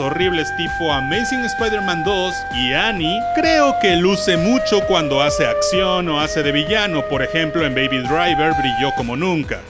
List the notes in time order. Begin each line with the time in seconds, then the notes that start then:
0.00 G5
3.01 F5
4.04 D#5
4.99 D5
6.04 D#5
8.02 G5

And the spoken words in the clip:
horribles tipo Amazing Spider-Man 2 y Annie, creo que luce mucho cuando hace acción o hace de villano, por ejemplo en Baby Driver brilló como nunca.